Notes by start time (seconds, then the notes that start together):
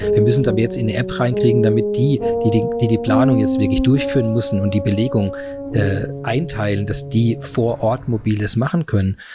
0.00 G#3
0.45 F#3
1.31 G#3
2.20 A#3
3.07 C4
3.95 C#4
5.73 C#3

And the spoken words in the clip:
Wir müssen es aber jetzt in eine App reinkriegen, damit die, die, die, die die Planung jetzt wirklich durchführen müssen und die Belegung äh, einteilen, dass die vor Ort mobiles machen können.